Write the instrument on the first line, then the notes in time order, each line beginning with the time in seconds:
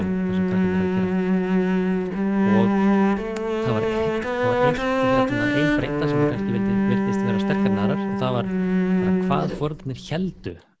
cello
0.00 F#3
2.14 G3
3.17 A3
4.23 B3
4.77 C4
5.28 D4
5.81 D3
6.34 G3
8.44 F#3